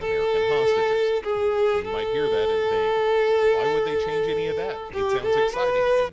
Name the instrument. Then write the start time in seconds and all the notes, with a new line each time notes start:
violin
0.00 A4
1.23 G#4
1.85 A4
4.93 G4
5.23 A4
5.52 B4